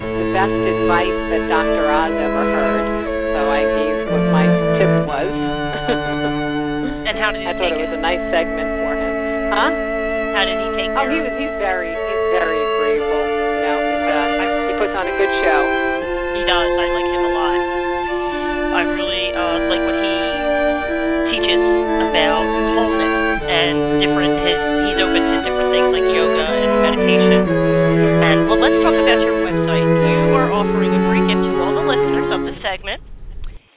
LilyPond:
<<
  \new Staff \with { instrumentName = "violin" } { \time 4/4 \tempo 4 = 59 cis''4. d''8 e''4 cis''4 | d''4 fis''2 e''4~ | e''1~ | e''8. f''2 g''4 a''16~ |
a''2. g''4~ | g''4 a''4. g''8 fis''4~ | fis''2 e''8 d''8 cis''8 d''8 | cis''4 b'4 a'4 gis'4 | }
  \new Staff \with { instrumentName = "violin" } { \time 4/4 a'2 b'4 a'4~ | a'1~ | a'2.~ a'8. cis''16~ | cis''8. d''2 c''4~ c''16~ |
c''4.~ c''16 d''2~ d''16~ | d''2 cis''4 a'4~ | a'4 d''8 cis''8 b'8 a'8 gis'4 | a'4 gis'4. fis'4 f'8 | }
  \new Staff \with { instrumentName = "viola" } { \time 4/4 e'1 | a4 d'2 cis'4~ | cis'2.~ cis'8. a'16~ | a'4.~ a'16 ais'4 g'4 f'16~ |
f'2. e'4 | d'8 e'8 f'8 e'16 d'16 e'4 d'4~ | d'8 e'8 fis'4 b4 e'4~ | e'4. d'8 cis'2 | }
  \new Staff \with { instrumentName = "cello" } { \time 4/4 a,4 a4 gis4 a4 | f8 e8 d2 a4~ | a1~ | a8. d'2 e'4 f'16~ |
f'2 d'8. ais4~ ais16~ | ais4 a2 d4 | d'8 cis'8 b8 a8 gis8 fis8 e4 | a4 e4 fis4 cis4 | }
>>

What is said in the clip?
the best advice that Dr. Oz ever heard. So I gave what my tip was. And how did he I thought it was a nice segment for him. Huh? How did he take it? Oh, your he was he's very he's very agreeable. You know, he's uh I, he puts on a good show. He does. I like him a lot. I really uh like what he teaches about wholeness and different his he's open to different things like yoga and meditation. And well, let's talk about your website. You are offering a free gift to all the listeners of the segment.